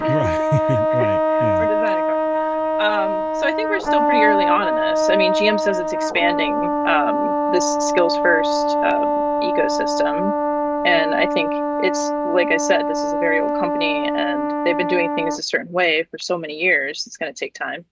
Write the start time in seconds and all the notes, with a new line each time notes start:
0.00 D#4
3.85 D4
4.60 D#4
6.18 D4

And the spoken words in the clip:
Right right yeah. Or design a car. Um, so i think we're still pretty early on in this. I mean gm says it's expanding um, this skills first um, ecosystem. And i think it's like i said this is a very old company and they've been doing things a certain way for so many years it's going to take time.